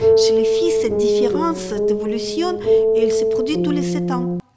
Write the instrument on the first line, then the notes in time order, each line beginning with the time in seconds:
tuba
0.00 A3
0.89 G#3
1.30 F#3
1.74 G#3
2.64 A3
3.53 F3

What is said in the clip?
chez les filles, cette différence, cette évolution, elle se produit tous les sept ans.